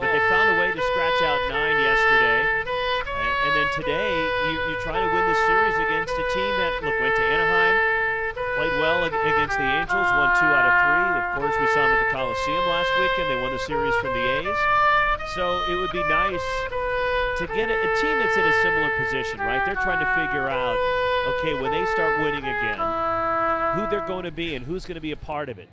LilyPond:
\new Staff \with { instrumentName = "oboe" } { \time 4/4 \tempo 4 = 79 a'4 b'4 a'4. b'8 | cis''4 b'4. a'4. | b'4 a'2 b'4 | a'8 g'8 f'2 a'4 |
c''2 ais'8 c''8 d''4 | dis''4 d''8 c''8 b'4 a'4~ | a'4. g'8 fis'4 b'4~ | b'8 a'4 gis'8 e'2 | }